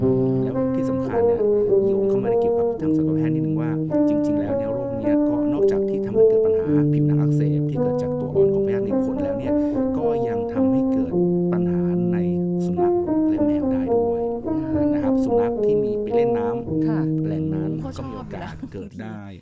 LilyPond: \new Staff \with { instrumentName = "tuba" } { \time 4/4 \tempo 4 = 108 c4 c'4 ais8 gis8 g4 | ais4 dis2 d'4 | cis'4 d'4 g4 a4 | d2 b4 g4 |
c'8 cis'8 d'8 c'8 ais4 c'4 | f2. f'8 dis'8 | d'8 c'8 ais4 dis'8 d'8 c'8 ais8 | gis4 ais4 dis2 | }